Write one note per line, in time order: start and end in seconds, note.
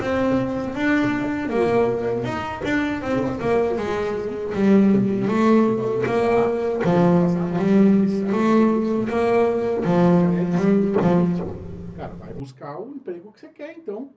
0.00 0.74 C4
0.74 1.49 D4
1.49 2.23 A#3
2.23 2.61 D#4
2.64 3.01 D4
3.01 3.39 C4
3.40 3.77 A#3
3.77 4.53 G#3
4.54 5.28 G3
5.28 6.03 A3
6.06 6.81 A#3
6.84 7.58 F3
7.58 8.32 G3
8.32 9.08 A3
9.08 9.84 A#3
9.84 10.57 F3
10.57 10.95 G3
11.01 11.39 F3